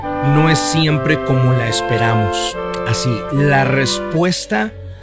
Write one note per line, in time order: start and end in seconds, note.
0.00 0.83 B3
0.00 0.84 D4
0.00 0.85 D5
0.00 0.85 G5
0.85 1.67 C4
0.85 1.67 G4
0.85 3.34 C5
0.85 1.68 E5
1.67 2.50 A3
1.67 2.50 F4
1.67 2.52 F5
2.52 3.33 F3
2.52 3.33 A4
2.52 4.17 D5
3.33 4.16 G3
3.33 3.75 G4
3.33 4.17 B4
3.78 4.17 F4